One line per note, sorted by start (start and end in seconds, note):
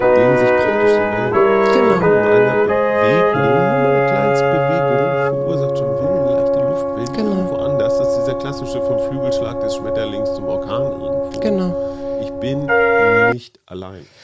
0.00 0.65 B3
0.00 1.31 D#4
0.00 0.66 F#4
0.00 1.33 B4
0.65 1.32 G#3
0.65 1.32 G#4
1.31 1.99 G3
1.31 1.98 E4
1.31 2.00 A#4
1.31 2.00 C#5
2.00 3.32 G#3
2.00 2.67 D#4
2.00 2.66 G#4
2.00 2.67 B4
2.67 5.33 G#4
2.67 3.34 C5
2.67 3.33 D#5
3.32 5.99 C#3
3.32 13.32 C#5
3.32 5.32 F5
5.32 12.66 F4
5.32 12.65 G#5
6.01 13.32 C#4
12.67 13.32 A#4
12.67 13.32 F5